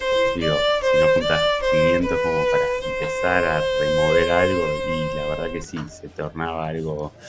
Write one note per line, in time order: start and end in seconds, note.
0.00 0.37 C5
0.41 0.81 D5
0.81 1.20 C5
1.20 1.60 D5
1.60 2.01 C5
2.02 2.80 B4
2.80 5.62 C5